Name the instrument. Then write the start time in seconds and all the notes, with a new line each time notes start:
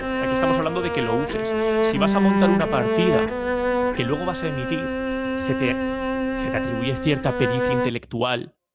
cello
0.00 C4
0.62 A#3
1.32 A3
1.95 G3
2.63 A3
3.28 B3
3.96 C4
7.23 B3